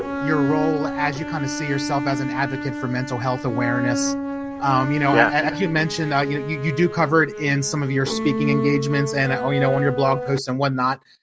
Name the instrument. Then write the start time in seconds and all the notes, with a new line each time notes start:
double bass
0.00 C#4
1.16 D4
3.46 C#4
4.62 D4
5.76 G#3
8.08 A3
9.21 B3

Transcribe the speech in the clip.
your role as you kind of see yourself as an advocate for mental health awareness. Um, you know, yeah. as you mentioned, uh, you know, you, you do cover it in some of your speaking engagements and, uh, you know, on your blog posts and whatnot.